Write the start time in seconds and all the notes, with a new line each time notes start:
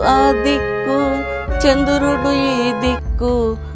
0.00 G#3 G#4 C5 D#5
0.97 C#4 C#5 F5
1.49 F#4 F#5
1.97 C#3 F4 B4 G#5